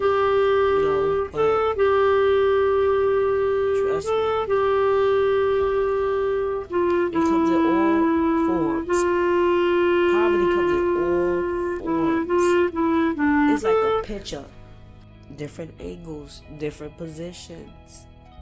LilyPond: \new Staff \with { instrumentName = "clarinet" } { \time 4/4 \tempo 4 = 137 g'2. a'4 | g'1~ | g'4~ g'16 a'4 g'4.~ g'16~ | g'2.~ g'16 f'8.~ |
f'16 e'2.~ e'8.~ | e'16 f'2.~ f'8.~ | f'2. e'4 | f'4 e'4 d'4 a'4 | }